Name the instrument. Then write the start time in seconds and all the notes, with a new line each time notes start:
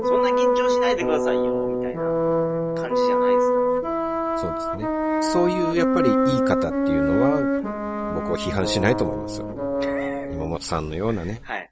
bassoon
0.00 B3
0.97 B2
1.93 E3
2.87 B3
3.81 E4
4.80 D#4
5.75 C4
6.67 C#4
7.62 G#3
8.59 G#2
9.55 C#3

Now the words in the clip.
そんな緊張しないでくださいよ、みたいな感じじゃないですから。そうですね。そういうやっぱりいい方っていうのは、うん。僕は批判しないと思いますよ。山本さんのようなね、はい。